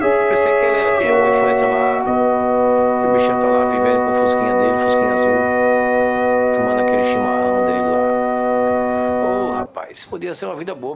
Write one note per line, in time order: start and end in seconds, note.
0.00 1.02 C#4
0.00 1.03 G#4
0.00 2.03 C#5
0.00 2.04 E5
1.02 2.04 A#3
1.02 9.66 F#4
2.05 9.66 B3
2.05 9.66 B4
2.05 9.66 D#5